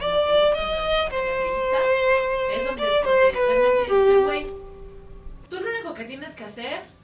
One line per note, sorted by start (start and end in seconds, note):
0.00 0.54 D5
0.54 1.09 D#5
1.10 2.76 C5
2.78 3.04 D5
3.04 3.32 C5
3.34 3.88 B4
3.88 4.43 G4